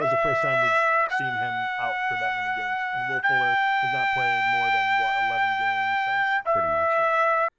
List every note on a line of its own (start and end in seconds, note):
0.00 1.07 E5
1.10 3.22 F#5
3.22 6.44 G5
6.45 7.49 E5